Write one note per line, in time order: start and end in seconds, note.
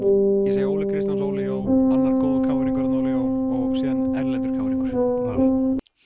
0.00 1.64 G3
1.66 4.93 C4
4.93 5.34 B3
5.36 5.77 C4